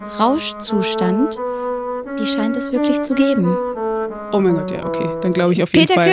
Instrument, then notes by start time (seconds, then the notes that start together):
bassoon
0.00 G#3
0.67 A3
1.35 B3
2.04 C#4
2.74 D4
3.09 C#4
3.42 B3
3.74 A3
4.09 G#3
4.47 F#3
4.79 E3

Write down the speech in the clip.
Rauschzustand, die scheint es wirklich zu geben. Oh mein Gott, ja, okay. Dann glaube ich auf jeden Peter Fall.